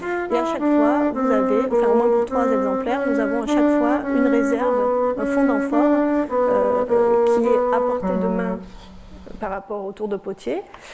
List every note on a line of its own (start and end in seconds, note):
0.00 0.29 F4
0.29 0.58 E4
0.58 1.13 D4
1.13 1.69 C4
1.69 2.26 A#3
2.29 2.86 C4
2.86 3.43 C#4
3.46 4.01 D4
4.01 4.57 C#4
4.57 5.14 B3
5.15 5.70 C#4
5.70 6.27 D4
6.29 6.86 B3
6.87 7.42 A#3
7.42 7.99 B3
8.01 8.58 F#3